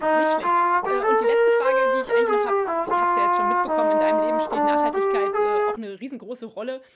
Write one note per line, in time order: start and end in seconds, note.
0.01 0.42 D#4
0.42 0.83 F4
0.85 1.03 G4
1.03 1.23 A4
1.23 1.63 A#4
1.63 2.04 C5
2.08 2.28 A#4
2.28 2.47 G#4
2.47 2.67 G4
2.67 2.87 E4
2.90 3.67 F4
3.67 4.49 D#4
4.54 4.93 D4
4.93 5.33 G4
5.33 5.74 G#4